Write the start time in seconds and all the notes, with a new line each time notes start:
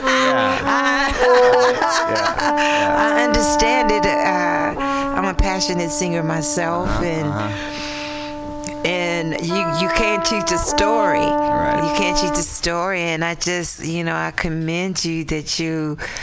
0.00 C4
0.60 C#4
1.16 B3
1.77 E4
2.38 D4
4.77 C#4
5.34 D4
9.48 E4
10.68 D4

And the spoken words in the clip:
Yeah. I, Yeah. Yeah. I understand it. Uh, I'm a passionate singer myself, Uh-huh, and uh-huh. And you you can't teach a story. Right. You can't teach a story, and I just you know I commend you that you,